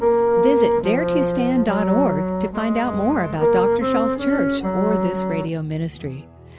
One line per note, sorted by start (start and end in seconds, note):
0.00 0.82 A#3
0.82 1.66 F3
1.67 2.51 F#3
2.52 3.36 G#3
3.38 3.79 A#3
3.79 4.17 C4
4.17 4.59 C#4
4.62 5.47 F#3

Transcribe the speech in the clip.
Visit daretostand.org to find out more about Dr. Shaw's church or this radio ministry.